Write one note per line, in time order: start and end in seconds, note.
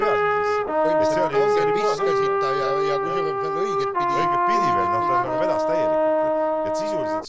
0.00 0.66 G#4
0.67 1.32 D#4
1.32 1.97 G#4
1.97 3.94 G4
3.94 5.26 F4
5.26 7.24 D#4